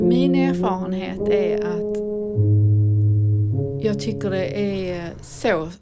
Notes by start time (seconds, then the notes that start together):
0.00 F3
0.58 F#3
1.19 G#3
2.35 G#2
3.52 C#3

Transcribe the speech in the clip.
min erfarenhet är att jag tycker det är så